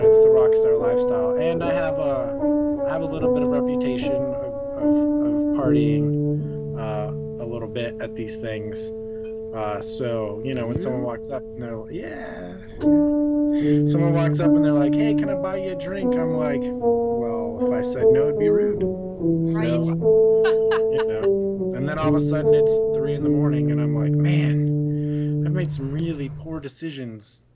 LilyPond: \new Staff \with { instrumentName = "tuba" } { \time 4/4 \tempo 4 = 75 a4 b4 cis'4 d'8 cis'8 | b4 cis'4 d'4 d4 | a1~ | a1 |
d'4 d4 d'4 cis'4 | b4 ais4 b8 a8 gis8 fis8 | e4 a4. g8 fis8 d8 | a4 d2. | }